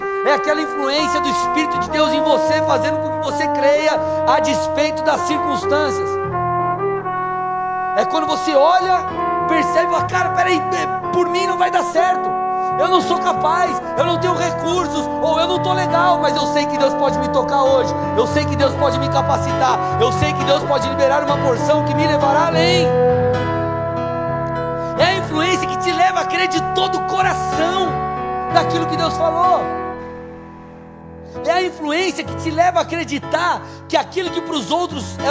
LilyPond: \new Staff \with { instrumentName = "trombone" } { \time 4/4 \tempo 4 = 64 g'4 f'4 dis'4. d'8 | dis'4. f'8 g'8. f'8 g'16 fis'8~ | fis'4.~ fis'16 f'4 fis'4 f'16~ | f'8. fis'2 e'4 d'16~ |
d'1 | e'4 fis'4 e'4 d'4 | b4 e'2 fis'4~ | fis'1 | }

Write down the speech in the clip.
É aquela influência do Espírito de Deus em você, fazendo com que você creia a despeito das circunstâncias. É quando você olha, percebe e fala: Cara, peraí, é, por mim não vai dar certo. Eu não sou capaz, eu não tenho recursos, ou eu não estou legal, mas eu sei que Deus pode me tocar hoje, eu sei que Deus pode me capacitar, eu sei que Deus pode liberar uma porção que me levará além é a influência que te leva a crer de todo o coração daquilo que Deus falou. É a influência que te leva a acreditar que aquilo que para os outros é